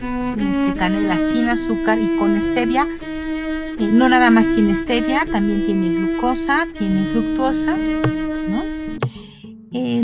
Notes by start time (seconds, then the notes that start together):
0.00 B3
0.39 C#4
0.75 D#4
1.49 E4
3.00 D#4
3.79 E4
4.86 D#4
5.26 E4
6.74 D#4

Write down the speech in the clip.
este, canela sin azúcar y con stevia. Eh, no nada más tiene stevia, también tiene glucosa, tiene fructuosa Eh,